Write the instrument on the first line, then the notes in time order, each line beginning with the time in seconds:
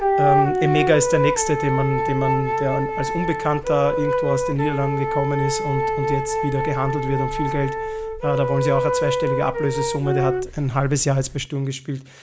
flute
0.00 G4
0.45 F#4
0.92 B4
1.35 A4
3.63 B4
4.57 A4
8.20 B4
9.53 A#4
10.00 F#4